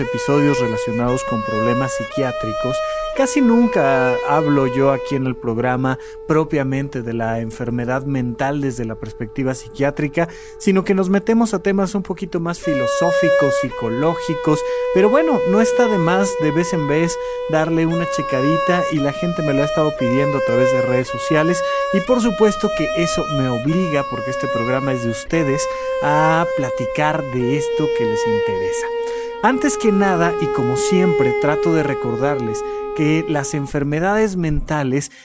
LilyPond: \new Staff \with { instrumentName = "violin" } { \time 4/4 \tempo 4 = 57 b'4 cis''4 dis''4 b'4~ | b'4 a'2.~ | a'1 | cis''4 b'2.~ |
b'4 cis''4 dis''4 c''4 | cis''4 dis''4. cis''4. | c''2 ais'2 | gis'1 | }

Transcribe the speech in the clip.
episodios relacionados con problemas psiquiátricos, casi nunca hablo yo aquí en el programa propiamente de la enfermedad mental desde la perspectiva psiquiátrica, sino que nos metemos a temas un poquito más filosóficos, psicológicos, pero bueno, no está de más de vez en vez darle una checadita y la gente me lo ha estado pidiendo a través de redes sociales y por supuesto que eso me obliga porque este programa es de ustedes, a platicar de esto que les interesa. Antes que nada, y como siempre, trato de recordarles que las enfermedades mentales